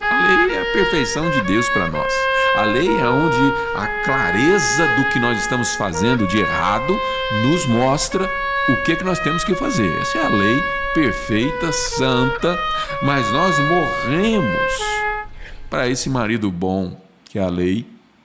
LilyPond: \new Staff \with { instrumentName = "oboe" } { \time 4/4 \tempo 4 = 126 gis'4 ais'4. c''8 cis''4 | c''2 ais'2 | gis'1~ | gis'8 ais'8 cis''4 c''2~ |
c''4 cis''2 dis''4 | cis''1 | b'4 ais'4 dis''4 cis''4~ | cis''2 c''4 gis'4 | }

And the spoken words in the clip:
A lei é a perfeição de Deus para nós. A lei é onde a clareza do que nós estamos fazendo de errado nos mostra o que, que nós temos que fazer. Essa é a lei perfeita, santa, mas nós morremos para esse marido bom, que é a lei.